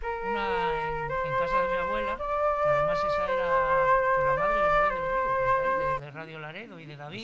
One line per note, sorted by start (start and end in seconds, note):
0.02 1.08 A#4
1.08 2.17 C5
2.18 3.27 D5
3.27 4.36 C5
4.36 4.90 D5
4.90 5.99 C5